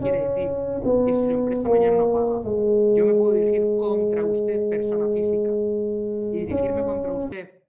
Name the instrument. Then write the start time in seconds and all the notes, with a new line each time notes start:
tuba
0.00 C#4
0.84 B3
1.64 A#3
2.44 G#3
6.50 C#4